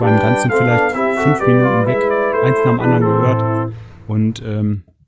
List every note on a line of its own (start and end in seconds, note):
0.00 0.46 G3
0.00 0.48 D4
0.00 0.48 B4
0.00 0.49 G5
0.48 0.70 A3
0.48 0.67 C4
0.48 0.94 A4
0.48 0.94 F5
0.67 0.93 B3
0.67 0.90 D4
0.93 1.39 C4
0.93 1.16 E4
0.93 1.16 G4
0.93 1.39 E5
1.16 1.39 F#4
1.16 1.39 A4
1.39 1.87 G3
1.39 1.62 G4
1.39 2.54 B4
1.39 1.85 D5
1.62 1.85 F4
1.85 2.32 G#3
1.85 2.78 E4
1.85 2.10 E5
2.10 2.33 D5
2.32 2.79 A3
2.32 2.79 C5
2.55 2.78 A4
2.79 3.23 E3
2.79 3.02 D4
2.79 3.26 G#4
2.79 3.00 B4
3.00 3.71 C4
3.00 3.69 A4
3.23 3.69 A2
3.23 3.74 E4